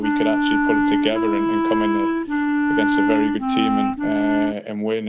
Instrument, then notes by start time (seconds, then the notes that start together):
clarinet
0.00 D4
1.12 E4
2.26 D4
3.38 C4
3.96 D4